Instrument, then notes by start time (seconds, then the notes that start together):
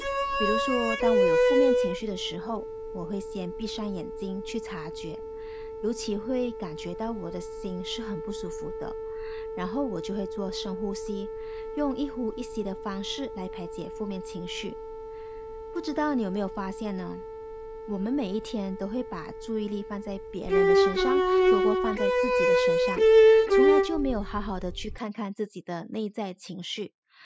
violin
0.00 C#5
1.00 B4
1.98 A4
20.49 G4
20.96 F#4
21.96 B4
22.98 A4
23.48 G4